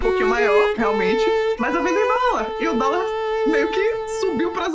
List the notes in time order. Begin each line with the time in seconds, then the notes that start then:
0.01 F#4
0.36 G#4
0.79 A4
1.57 B4
2.36 A4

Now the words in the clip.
pouquinho maior, realmente, mas eu vendo em dólar. E o dólar meio que subiu para as